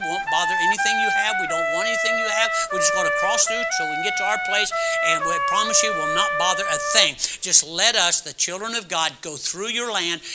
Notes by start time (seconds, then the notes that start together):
0.00 G5
0.26 A5
0.77 G5
1.26 F#5
1.48 E5
2.69 D5
3.46 E5
3.70 F#5
4.70 E5
5.20 C#5
5.65 D5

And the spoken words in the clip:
We won't bother anything you have. We don't want anything you have. We're just going to cross through so we can get to our place. And we promise you, we'll not bother a thing. Just let us, the children of God, go through your land